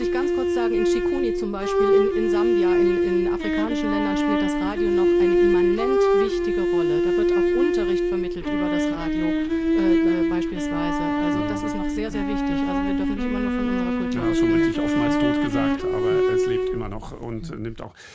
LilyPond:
\new Staff \with { instrumentName = "viola" } { \time 4/4 \tempo 4 = 114 f'2. g'4 | f'2~ f'8 dis'8 d'4~ | d'4 f'2 g'4 | f'1 |
d'4 dis'4 e'2 | d'2. cis'4~ | cis'4 b2 e'4 | d'4. cis'8 fis'2 | }